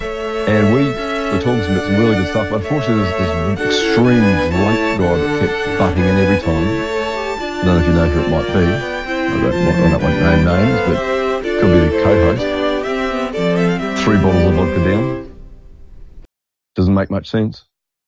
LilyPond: <<
  \new Staff \with { instrumentName = "violin" } { \time 4/4 \tempo 4 = 126 e''2. fis''4~ | fis''4. e''2 fis''8~ | fis''8 gis''4 a''4 fis''4.~ | fis''8 gis''4 a''2~ a''8~ |
a''4.~ a''16 g''2~ g''16 | a''4 g''4 f''4 e''4 | d''4 c''4 d''4 e''4 | d''8 e''16 f''16 e''4 d''8 c''4. | }
  \new Staff \with { instrumentName = "violin" } { \time 4/4 cis''2 e''4 d''4~ | d''4. cis''2 a'8~ | a'8 b'4 cis''4 a'4.~ | a'8 b'4 cis''2 d''8~ |
d''2. c''4~ | c''4 b'4 c''2 | a'2 g'2 | a'4 g'2. | }
  \new Staff \with { instrumentName = "viola" } { \time 4/4 a'1~ | a'2. g'8 fis'8 | e'8 d'4 e'4 d'4.~ | d'4. e'4 a'8 g'8 f'8~ |
f'2. e'4 | f'8 e'8 d'4 a'4 g'4 | f'4 e'4 d'4 c'8 b8 | c'2 b4 e'4 | }
  \new Staff \with { instrumentName = "cello" } { \time 4/4 a2 cis'4 d'4~ | d'4. a2 d'8 | cis'8 b4 a4 d4 d'8 | cis'8 b4 a2 d'8~ |
d'4 c'8 ais8 a8 b8 c'4 | f4 g4 a8 b8 c'4 | d'4 a4 b4 c'4 | f4 g2 c4 | }
>>